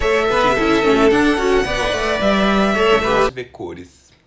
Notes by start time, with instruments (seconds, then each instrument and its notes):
0.00 cello A3, viola A4, violin C#5 E5
0.29 cello B3, violin B4
0.55 cello C#4, viola E4, violin A4
0.82 cello A3, viola C#4
1.10 viola D4, cello D4, violin F#5
1.37 cello C#4, viola F#4
1.64 cello B3, viola B4, violin D5
1.92 cello A3
2.20 cello G3, violin E5
2.74 cello A3, viola A4, violin C#5
3.03 viola G4, violin B4